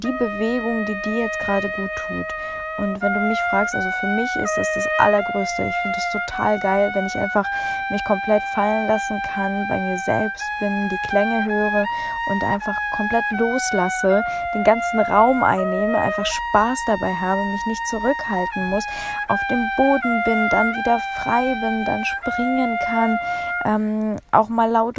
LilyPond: \new Staff \with { instrumentName = "trumpet" } { \time 4/4 \tempo 4 = 81 dis''1 | f''4 fis''4 dis''4 f''4~ | f''8 fis''4. g''2~ | g''2 gis''4 g''8 gis''8 |
ais''4 gis''4 fis''4 f''4~ | f''4 dis''4 ais''2~ | ais''4 gis''4 g''4 f''4 | g''2 f''2 | }